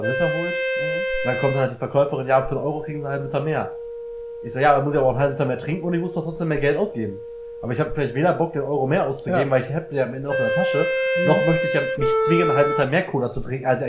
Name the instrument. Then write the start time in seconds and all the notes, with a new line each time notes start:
clarinet
0.00 C5
1.69 A#4
10.28 C5
11.98 A4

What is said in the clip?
einen Liter holt, dann kommt dann halt die Verkäuferin, ja, für einen Euro kriegen sie einen halben Liter mehr. Ich so, ja, dann muss ich aber auch einen halben Liter mehr trinken und ich muss doch trotzdem mehr Geld ausgeben. Aber ich habe vielleicht weder Bock, den Euro mehr auszugeben, Ja. weil ich habe ja am Ende noch in der Tasche, Mhm. noch möchte ich ja mich zwingen, einen halben Liter mehr Cola zu trinken, als ich